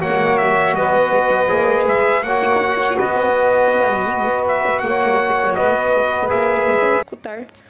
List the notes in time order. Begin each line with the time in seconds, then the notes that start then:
0.00 A#3 F#4 C#5 F#5
0.37 E5
0.75 B3 B4 D#5
1.48 A#3 G#4
1.86 G#3 E5
2.23 A#3 F#4 C#5 F#5
2.96 B3 B4 D#5
4.47 E5
4.79 A#3 F#5
4.86 C#5
5.54 B3 B4 D#5
6.28 A#3 G#4 E5
6.68 G#3